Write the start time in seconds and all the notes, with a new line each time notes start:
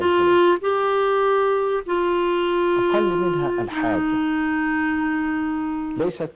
0.00 F4
0.61 G4
1.85 F4
3.70 D#4